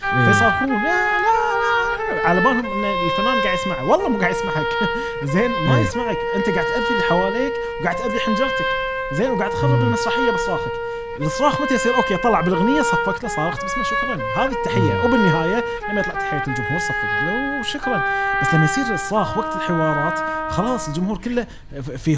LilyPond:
\new Staff \with { instrumentName = "oboe" } { \time 4/4 \tempo 4 = 91 g'4 gis'4 ais'4 a'4 | c''2 ais'2 | c''4 ais'2. | c''2 ais'2~ |
ais'4 c''2 ais'4 | gis'8 cis''4 c''8 ais'2 | gis'8 g'8 gis'2 g'4~ | g'4 dis'2. | }